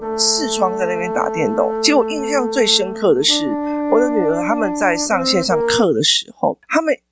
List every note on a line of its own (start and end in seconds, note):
0.00 3.26 A3
3.26 5.09 D4
5.09 5.45 C4
5.48 5.84 A#3